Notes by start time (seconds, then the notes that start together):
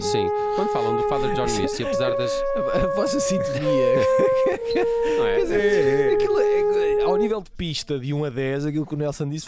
0.00 G#4
1.81 C#5
3.63 C5
4.57 A#4
5.48 G#4